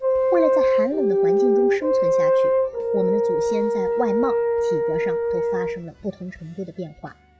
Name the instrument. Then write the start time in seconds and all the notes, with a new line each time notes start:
horn
0.00 C5
0.92 G4
1.80 C5
2.73 A#4